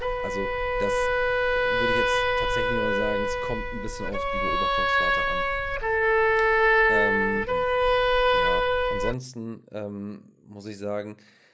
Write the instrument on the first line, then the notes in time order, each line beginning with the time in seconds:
oboe
0.00 B4
4.12 C#5
5.81 A4
7.47 B4